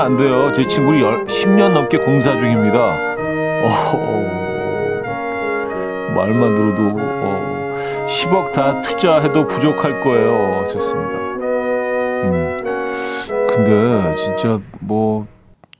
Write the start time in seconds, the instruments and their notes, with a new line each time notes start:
0.00 tuba G#3, trombone C4, horn D#4, trumpet G#4
0.31 tuba G3, trombone A#3, trumpet A#4
0.61 tuba F3, trombone G#3, horn G#4, trumpet C5
0.95 tuba G3, horn G4
1.26 tuba G#3, trombone A#3, horn F4, trumpet D5
1.57 tuba A#3
1.90 tuba G3, horn A#4, trumpet D#5
2.20 tuba D#3, trombone D#4, horn G4
2.51 tuba A#3, horn G#4, trumpet F5
2.83 trombone D4, horn A#4
3.16 tuba D#3, trombone D#4, trumpet D#5
3.80 trumpet F#5
4.11 tuba F3
4.43 tuba F#3
4.72 tuba G#3
5.03 tuba A#3, trombone C#4, trumpet F5
5.40 tuba G#3
5.69 tuba F#3, trumpet D#5
6.30 tuba G#3, trombone C4, horn G#4
6.95 tuba C#3, trombone C#4, trumpet F5
7.91 trombone D#4
8.19 tuba C#4, trombone F4
8.53 tuba C4, trombone D#4
8.84 tuba A#3, trombone C#4, horn A#4
9.19 tuba G#3
9.47 tuba F#3, trumpet D#5
10.10 tuba G#3, trombone B3, horn G#4
10.73 tuba A#3, trombone C#4, trumpet C#5
11.04 horn F#4
11.34 tuba B3, trombone B3, trumpet D#5
12.31 trumpet E5
12.62 tuba A#3, trombone C#4, trumpet F#5
13.26 tuba G#3, trombone B3, horn B4, trumpet E5
13.87 tuba F#3, trombone D#4, horn A#4, trumpet D#5